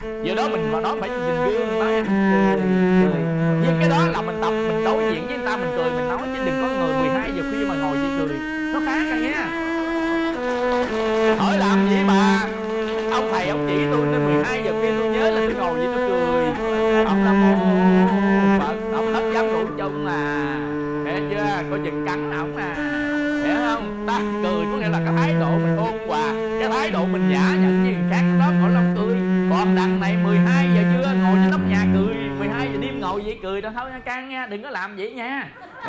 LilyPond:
\new Staff \with { instrumentName = "cello" } { \time 4/4 \tempo 4 = 58 a4 b8 a8 g8 fis8 e4 | a4 b4 c'4 cis'4 | dis'4 e'4 b8 a8 g4 | a4 d4 a4 b4 |
a8 g8 fis8 g8 a4 d4~ | d2 d'4 gis4 | e4 a4 fis4 f4 | fis4 f4 fis8 fis,8 cis4 | }